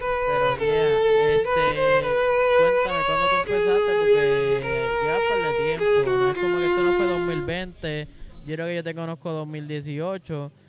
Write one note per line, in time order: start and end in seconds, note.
0.00 0.58 B4
0.58 1.45 A4
1.45 1.74 B4
1.75 2.02 C5
2.02 2.88 B4
2.88 3.46 C#5
3.46 4.61 G#4
4.62 5.77 A#4
5.78 6.06 G#4
6.06 6.35 F#4
6.35 7.51 F4